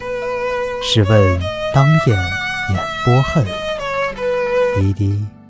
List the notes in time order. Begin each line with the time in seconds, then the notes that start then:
0.00 B4
1.03 C#5
1.40 D#5
1.74 E5
2.08 F#5
2.74 E5
3.46 D#5
3.78 C#5
4.16 B4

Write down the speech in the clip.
试问当雁眼波恨，滴滴